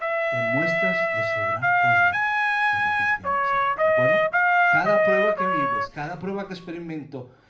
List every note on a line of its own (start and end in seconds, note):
0.00 1.61 E5
1.61 2.12 F5
2.12 3.19 G#5
3.23 3.77 C#5
3.77 4.31 D#5
4.32 4.84 F5
4.84 5.36 D#5
5.36 5.90 C#5